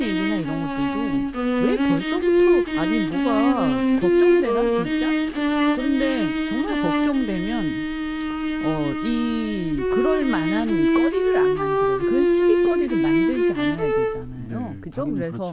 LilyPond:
\new Staff \with { instrumentName = "viola" } { \time 4/4 \tempo 4 = 135 dis'4 cis'2 b4 | cis'8 dis'8 f'4 dis'4 cis'4 | c'4 f'4 ais4 dis'4 | d'4 dis'2 d'4 |
dis'1~ | dis'2 fis'4 dis'4 | e'4 fis'4 g'4 f'4~ | f'4 e'4 f'8 d'8 a'4 | }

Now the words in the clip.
얘기나 이런 것들도 왜 벌써부터 아니 뭐가 걱정되나 진짜? 그런데 정말 걱정되면 어, 이, 그럴 만한 거리를 안 만들어야 돼. 그런 시비거리를 만들지 않아야 되잖아요. 네, 그죠? 그래서